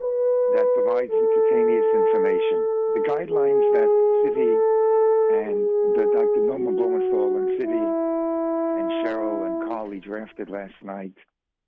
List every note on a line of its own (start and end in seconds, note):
0.00 1.09 B4
1.09 3.27 A4
3.27 4.34 G#4
4.34 5.43 A4
5.46 6.55 G#4
6.55 7.62 F#4
7.62 9.80 E4